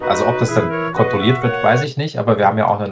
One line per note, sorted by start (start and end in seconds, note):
0.00 0.46 B3
0.00 0.46 D#4
0.00 0.46 F#4
0.00 0.71 B4
0.46 0.93 E3
0.46 0.92 E4
0.46 0.68 G#4
0.68 0.92 A#4
0.68 0.94 C#5
0.92 1.40 B3
0.92 1.84 F#4
0.92 1.41 B4
0.92 1.19 D#5
1.20 1.41 E5
1.40 1.84 A#3
1.40 1.84 C#5
1.40 1.84 F#5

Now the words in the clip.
Also ob das dann kontrolliert wird, weiß ich nicht, aber wir haben ja auch eine